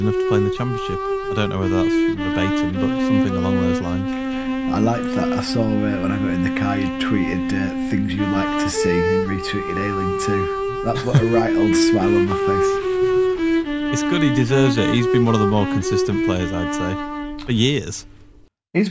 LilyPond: \new Staff \with { instrumentName = "viola" } { \time 4/4 \tempo 4 = 110 fis'4 g'2 e'4 | d'4 c'4 b4 c'4~ | c'4 b4 c'2~ | c'2. d'4 |
a'4 g'2.~ | g'8 f'8 e'4 f'8 g'4 fis'8~ | fis'8 e'8 d'4. cis'8 d'8 fis'8 | g'8 cis'8 fis'8 e'8 d'2 | }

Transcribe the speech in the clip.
enough to play in the championship. I don't know whether that's verbatim, but something along those lines. I liked that. I saw uh, when I got in the car, you tweeted uh, things you like to see and retweeted Ayling too. That's put a right old smile on my face. It's good. He deserves it. He's been one of the more consistent players, I'd say, for years. He's